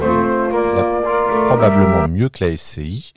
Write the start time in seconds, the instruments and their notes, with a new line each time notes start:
0.00 double bass A3, trombone C4, saxophone F4, flute C5
0.50 trombone A#3, double bass A#3, flute D5
1.05 trombone F4, saxophone A#4
1.30 double bass A3
1.58 double bass G3, trombone G4, flute E5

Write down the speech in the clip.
il y a probablement mieux que la SCI,